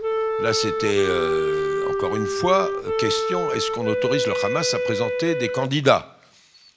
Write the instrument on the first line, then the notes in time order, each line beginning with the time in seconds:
clarinet
0.00 A4
0.94 G4
2.84 A4
3.80 B4